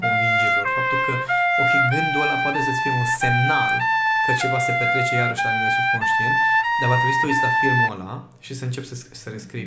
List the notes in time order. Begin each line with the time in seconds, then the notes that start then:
0.01 F5
0.64 C5
1.27 F5
1.91 G5
2.54 A5
3.20 G5
3.80 A5
4.40 F5
5.37 G5
6.00 A5
6.63 A#5
7.28 A5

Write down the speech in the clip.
convingerilor. Faptul că, ok, gândul ăla poate să-ți fie un semnal că ceva se petrece iarăși la nivel subconștient, dar va trebui să te uiți la filmul ăla și să începi să, să rescrii